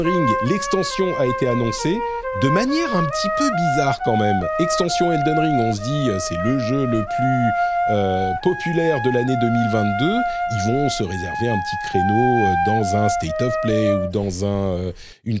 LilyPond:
\new Staff \with { instrumentName = "flute" } { \time 4/4 \tempo 4 = 136 c''4 cis''4 c''2 | ais'4 c''4 cis''4 dis''4 | f''4 fis''4 dis''4 f''4~ | f''4 dis''2. |
f''2 fis''4 gis''4~ | gis''4 f''2.~ | f''4 gis''2 g''4~ | g''4 f''4 dis''4 d''4 | }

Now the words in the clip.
Ring, l'extension a été annoncée de manière un petit peu bizarre quand même. Extension Elden Ring, on se dit euh, c'est le jeu le plus populaire de l'année 2022. Ils vont se réserver un petit créneau dans un state of play ou dans un, une